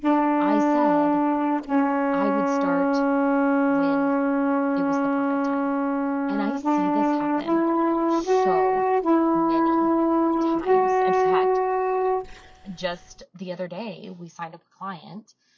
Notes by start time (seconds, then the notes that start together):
0.00 D4
1.64 C#4
6.62 D4
7.42 E4
8.23 F#4
9.01 E4
10.63 F#4